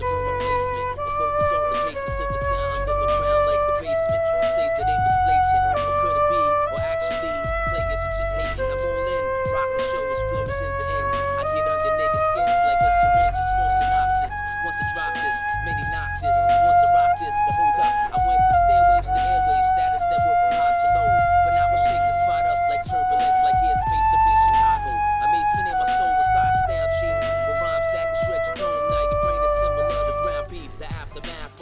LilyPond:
\new Staff \with { instrumentName = "flute" } { \time 4/4 \tempo 4 = 63 b'4 d''4 cis''4 d''4 | e''4 fis''4 d''4 e''4~ | e''4 c''2 cis''4 | dis''4 f''4 fis''4 gis''4~ |
gis''4 f''4 gis''4 fis''8 f''8 | fis''4 f''2. | fis''4 a''4 gis''4 fis''4 | e''2 d''2 | }